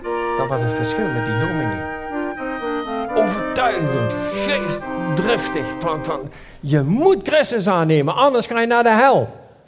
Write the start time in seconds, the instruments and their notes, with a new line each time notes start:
0.00 bassoon A#3, clarinet F4, oboe D5, flute A#5
0.50 bassoon D#3, clarinet D#4, oboe A#4, flute G5
1.50 bassoon D#4
2.09 bassoon D4, clarinet F4
2.34 bassoon C4, clarinet D#4, oboe D#5
2.59 bassoon A#3, clarinet D4
2.84 bassoon A3, clarinet C4, flute F5
3.07 bassoon B3, clarinet D4, oboe D5
3.33 bassoon C4, clarinet D#4, flute D#5
3.57 clarinet G4, oboe C5
3.80 bassoon F3, clarinet G#4, flute D5
4.07 clarinet D4
4.30 bassoon G3, clarinet G4, oboe B4
4.55 clarinet F4
4.79 bassoon C3, clarinet D#4, oboe G4, flute C5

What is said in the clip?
Dat was het verschil met die dominee. Overtuigend, geestdriftig, van, van je moet Christus aannemen, anders ga je naar de hel.